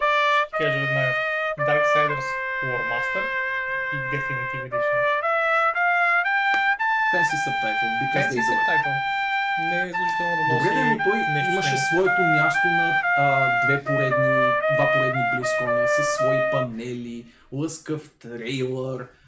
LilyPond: \new Staff \with { instrumentName = "trumpet" } { \time 4/4 \tempo 4 = 115 d''4 dis''2 d''4 | c''1~ | c''4 d''4 e''4 f''4 | g''4 a''4 g''2 |
a''4 g''2 a''4~ | a''4 g''2 f''4 | g''4 f''4. dis''8 d''4 | dis''4 f''8 dis''8 d''4 dis''4 | }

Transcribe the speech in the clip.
Ще ти кажа веднага. Darksiders War Mastered и Definitive Edition. Fancy subtitle, because Fancy subtitle. Не е задължително да носи Добре, но той нещо имаше с него. своето място на а, две поредни, два поредни близкона с свои панели, лъскав трейлър,